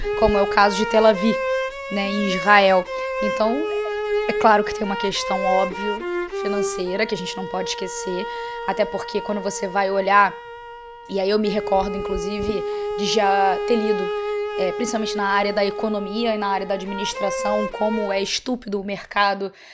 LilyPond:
\new Staff \with { instrumentName = "violin" } { \time 4/4 \tempo 4 = 105 gis'4 ais'4 c''4 cis''4~ | cis''4 c''4 gis'2~ | gis'8 ais'8 c''4 ais'8 f'8 g'4 | ais'1~ |
ais'1 | gis'1~ | gis'1~ | gis'4. ais'8 c''4 ais'4 | }